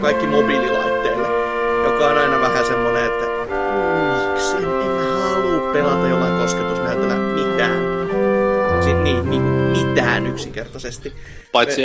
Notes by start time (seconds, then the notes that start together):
0.00 A3 F4 C5
1.16 A#3 A#4 D5
3.47 B3 D4 G4 F5
4.62 C4 E5
5.76 F3 A4 F5
6.89 G3 G4 E5
7.48 F3
8.07 G3 B3 D5
8.67 F2 F4
9.24 C3 G3 E4 C5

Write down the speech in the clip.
kaikki mobiililaitteille, joka on aina vähän semmonen, että miksi, en, en mä halua pelata jollain kosketusnäytöllä mitään. Si- niin, niin kuin mitään yksinkertaisesti. Paitsi Me...